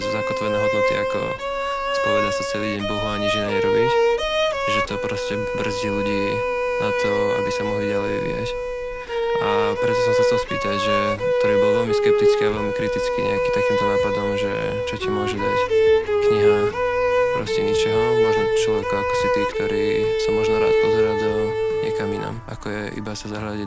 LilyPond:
\new Staff \with { instrumentName = "violin" } { \time 4/4 \tempo 4 = 86 c''2 cis''2 | dis''4 ais'4 dis''8 cis''8 b'4~ | b'1~ | b'4 ais'4 b'4 cis''4 |
b'4 gis'4 b'2~ | b'4. fis'8 b'8 a'8 gis'4 | b'4 a'2 b'4 | a'1 | }